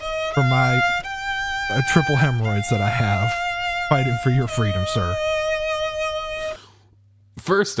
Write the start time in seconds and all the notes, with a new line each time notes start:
0.00 D#5
0.34 F5
1.03 G5
2.44 F5
4.47 D#5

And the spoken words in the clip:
for my uh, triple hemorrhoids that I have fighting for your freedom, sir. First